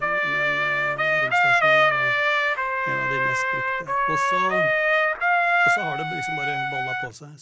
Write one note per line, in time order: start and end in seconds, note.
0.00 0.97 D5
0.97 1.29 D#5
1.30 1.61 F5
1.61 1.91 D#5
1.91 2.55 D5
2.57 3.86 C5
3.86 4.50 C#5
4.50 5.14 D#5
5.20 5.77 F5
5.77 7.06 F#5